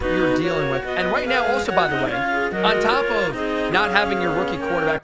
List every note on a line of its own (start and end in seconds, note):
0.00 0.40 B3
0.00 0.40 D#4
0.00 0.81 F#4
0.00 0.42 B4
0.40 0.82 A#3
0.40 1.23 F#4
0.40 0.85 C#5
0.84 1.24 B3
0.84 1.66 B4
0.84 1.25 D#5
1.24 1.45 A#3
1.24 1.65 G#4
1.24 1.67 F5
1.46 1.67 G#3
1.66 1.89 A#3
1.66 1.86 F#4
1.66 1.87 C#5
1.66 2.09 F#5
1.86 2.10 C4
1.86 2.07 D#4
1.86 2.07 D#5
2.07 2.51 C#4
2.07 2.51 F4
2.07 2.28 C#5
2.07 2.51 F5
2.32 2.53 G#4
2.51 2.68 F#3
2.51 2.91 F#4
2.51 3.35 A#4
2.51 2.90 D#5
2.68 2.89 G#3
2.90 3.33 A#3
2.90 3.31 F4
2.90 3.31 C#5
3.31 3.74 C4
3.31 3.72 D#4
3.31 4.60 G#4
3.31 3.73 D#5
3.73 4.16 C#4
3.73 4.98 C#4
3.73 4.57 F5
4.17 4.56 B3
4.56 4.98 A#3
4.56 4.98 A#4
4.56 4.98 G5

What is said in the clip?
you're dealing with. And right now, also, by the way, on top of not having your rookie quarterback